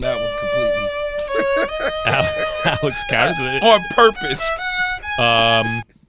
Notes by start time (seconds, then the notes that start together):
0.02 D5
1.27 C#5
1.68 D#5
2.89 G#5
4.15 F#5
4.39 E5
4.58 F#5
5.02 G#5